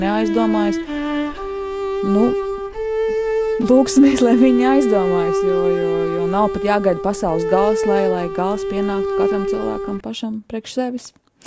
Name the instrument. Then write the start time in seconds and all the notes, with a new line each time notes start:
viola
0.00 E4
0.87 D4
1.36 G4
2.74 A4
3.61 G4
7.29 A4
8.17 G4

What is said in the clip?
neaizdomājas, nu, lūksimies, lai viņi aizdomājas, jo, jo, jo nav pat jāgaida pasaules gals, lai, lai gals pienāktu katram cilvēkam pašam priekš sevis.